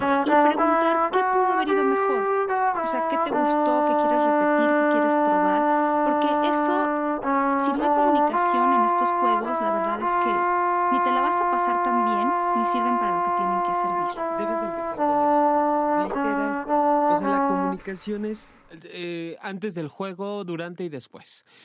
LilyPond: \new Staff \with { instrumentName = "trombone" } { \time 4/4 \tempo 4 = 108 cis'8 d'8 e'4 fis'4 g'4~ | g'8 fis'8 e'4 d'2~ | d'1~ | d'4 cis'4 d'4 f'4~ |
f'4 e'4 f'2~ | f'1~ | f'4. e'4. d'4~ | d'4 cis'4 d'4 cis'4 | }